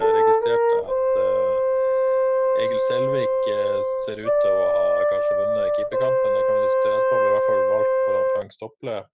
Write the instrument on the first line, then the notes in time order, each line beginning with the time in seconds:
horn
0.00 A4
0.41 A#4
0.87 C5
4.23 D5
5.92 C5